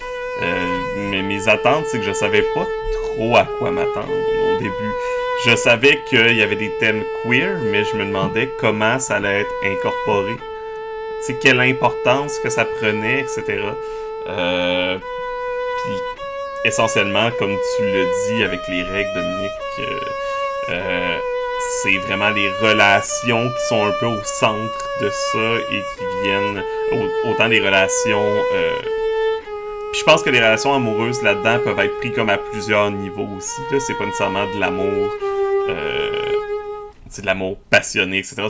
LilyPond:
\new Staff \with { instrumentName = "violin" } { \time 4/4 \tempo 4 = 52 b'4 a'2 gis'8 a'8 | b'4 a'2. | b'4 a'2.~ | a'4 b'4 cis''4 b'4 |
dis''4 cis''4 b'4 cis''4 | d''4 cis''4. b'8 a'4 | b'4 a'8 gis'2~ gis'8~ | gis'4 ais'4 gis'8 g'8 gis'4 | }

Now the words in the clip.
Euh, mais mes attentes, c'est que je savais pas trop à quoi m'attendre au début. Je savais qu'il y avait des thèmes queer, mais je me demandais comment ça allait être incorporé. Tu sais, quelle importance que ça prenait, etc. puis, essentiellement, comme tu le dis avec les règles, Dominique, euh, c'est vraiment les relations qui sont un peu au centre de ça et qui viennent, autant des relations je pense que les relations amoureuses là-dedans peuvent être prises comme à plusieurs niveaux aussi. Là. C'est pas nécessairement de l'amour. Euh, c'est de l'amour passionné, etc.